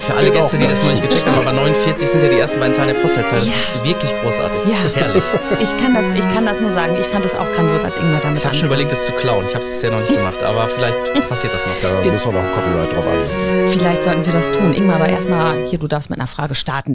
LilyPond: <<
  \new Staff \with { instrumentName = "violin" } { \time 4/4 \tempo 4 = 122 dis''1 | cis''4 dis''4 f''4 dis''4~ | dis''2 e''4 fis''4~ | fis''8 e''8 dis''2 e''4 |
fis''8. e''16 dis''2. | cis''4 dis''4. e''8 fis''4 | dis''4 e''4 dis''4 cis''4 | dis''4 e''4 cis''4 dis''4 | }
  \new Staff \with { instrumentName = "violin" } { \time 4/4 c''4 ais'8 c''8 cis''4 c''4 | ais'4 gis'4. ais'8 c''4~ | c''2 cis''2 | b'8 ais'8 b'2. |
cis''4 b'2. | cis''4 b'2 cis''4 | b'4 fis'4. gis'8 ais'4 | c''4 cis''8 b'8 ais'4 b'4 | }
  \new Staff \with { instrumentName = "viola" } { \time 4/4 gis'4 ais'4 gis'8 g'8 gis'4 | f'4 dis'4 f'8 g'8 gis'4~ | gis'2. cis'4 | fis'2. gis'4 |
fis'1~ | fis'1~ | fis'4 cis'4 dis'8 e'8 fis'4~ | fis'4 gis'4 fis'2 | }
  \new Staff \with { instrumentName = "cello" } { \time 4/4 gis4 g4 dis4 gis4 | ais4 c'4 cis'4 gis4~ | gis2 cis'8 b8 ais8 gis8 | fis4 b4. ais8 gis4 |
ais4 b2. | ais4 b2 ais4 | b4 ais4 b4 fis4 | dis4 cis4 fis4 b,4 | }
>>